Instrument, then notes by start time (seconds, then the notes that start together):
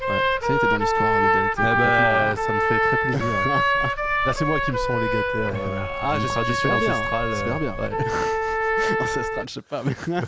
oboe
0.00 C5
0.41 A#4
0.79 A4
1.56 G4
2.36 A4
3.19 C#5
3.96 D5
4.35 C#5
4.72 B4
5.54 C#5
7.91 A4